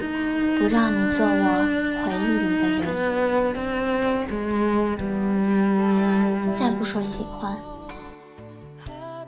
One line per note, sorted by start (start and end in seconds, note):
0.00 0.71 D#4
0.71 2.10 D4
2.10 2.81 D#4
2.84 3.55 B3
3.55 4.26 C4
4.30 4.97 G#3
4.97 7.11 G3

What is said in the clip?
不让你做我回忆里的人。再不说喜欢，